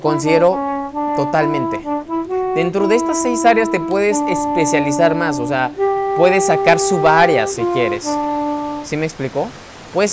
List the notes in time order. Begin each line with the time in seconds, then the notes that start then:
0.00 E4
0.22 D4
0.47 C#4
0.91 D4
1.36 E4
1.81 D4
2.05 E4
2.25 F#4
2.73 E4
4.05 D4
5.74 G4
7.54 F4
8.00 D4